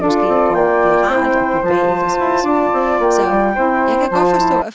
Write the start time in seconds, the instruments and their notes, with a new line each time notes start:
0.00 bassoon D4, saxophone F4, flute A4 D5
0.27 bassoon C4
0.53 bassoon A#3, flute D5 G5
1.07 bassoon C4, saxophone E4, flute C5
1.62 bassoon F3, saxophone F4, flute A5
2.19 bassoon E4
2.42 bassoon D4, flute D5
2.73 bassoon C4
2.99 bassoon A#3, flute G5
3.29 bassoon G3
3.54 bassoon C4, saxophone E4, flute C5
4.10 bassoon F3, saxophone F4, flute A5
4.36 saxophone E4